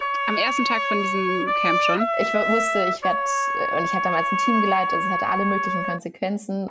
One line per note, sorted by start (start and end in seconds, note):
0.00 1.46 C#5
1.46 1.96 D5
1.98 2.98 E5
3.01 5.99 C#5